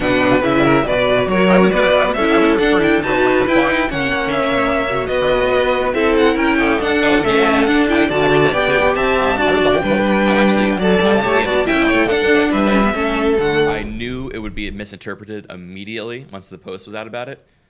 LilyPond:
<<
  \new Staff \with { instrumentName = "violin" } { \time 4/4 \tempo 4 = 139 fis''4 e''4 d''4 cis''4 | d''4 e''4 fis''8 g''8 a''4 | g''4 fis''4 e''4.~ e''16 dis''16~ | dis''4.~ dis''16 e''8 fis''8 g''4 fis''16~ |
fis''8. e''4 fis''8 g''8 a''4 g''16~ | g''8. a''4.~ a''16 g''4.~ | g''4 a''2 g''4 | fis''4 e''2 fis''4 | }
  \new Staff \with { instrumentName = "violin" } { \time 4/4 b'4. ais'8 b'4 ais'4 | b'4 a'2 b'4~ | b'4 cis''2~ cis''8. b'16~ | b'4.~ b'16 a'4 ais'8 a'8.~ |
a'2~ a'8. d''4~ d''16~ | d''8. e''4 d''4 b'4~ b'16~ | b'4 d''4 cis''8 d''8 e''8 cis''8 | a'4 b'4 a'2 | }
  \new Staff \with { instrumentName = "viola" } { \time 4/4 d'4 e'4 fis'2~ | fis'4 e'4 d'8 e'8 fis'4 | e'8 dis'8 cis'2~ cis'16 fis'8.~ | fis'4.~ fis'16 e'2 d'16~ |
d'8. cis'4 d'8 e'8 fis'4 g'16~ | g'4.~ g'16 fis'4 d'4~ d'16~ | d'4 a'4 g'8 fis'8 e'4 | d'4. cis'16 b16 cis'4 a4 | }
  \new Staff \with { instrumentName = "cello" } { \time 4/4 b,4 cis4 b,4 fis4 | b4 cis'4 d'4 dis'4 | e'4 ais2~ ais8. b16~ | b4.~ b16 c'4 cis'4 d'16~ |
d'8. a4 d'4 d4 b16~ | b8. c'4 d'4 g4~ g16~ | g4 fis8 g8 a8 b8 cis'8 a8 | d'4 g4 a4 d4 | }
>>